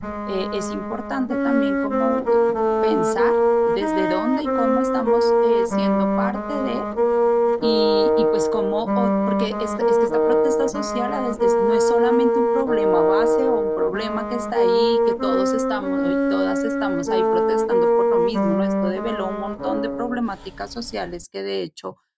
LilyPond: \new Staff \with { instrumentName = "bassoon" } { \time 4/4 \tempo 4 = 95 gis2 cis'4 c'8 ais8 | a4 ais4 dis'4 c'4 | ais4 g4 gis4 ais4 | dis2 g4 gis8 ais8 |
dis4 gis4 ais2 | dis2 gis4 ais4 | c'4 cis'2 a4 | ais4 g4 gis4 cis4 | }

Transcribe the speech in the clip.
eh, es importante también como pensar desde dónde y cómo estamos eh, siendo parte de y, pues como, porque es, es, que esta protesta social no es solamente un problema base o un problema que está ahí, que todos estamos y todas estamos ahí protestando por lo mismo, ¿no? Esto develó un montón de problemáticas sociales que de hecho